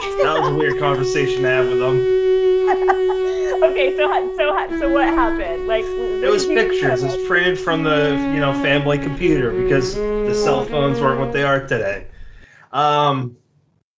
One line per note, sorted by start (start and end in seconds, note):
0.00 0.36 G4
0.36 4.68 F#4
4.68 5.43 E4
5.45 7.68 F#4
7.68 9.18 C#4
9.19 9.92 F#3
9.92 10.67 G#3
10.68 11.43 A#3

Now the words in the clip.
That was a weird conversation to have with them okay, so so so what happened? Like it was pictures. It's printed from the you know family computer because the cell phones weren't what they are today. Um,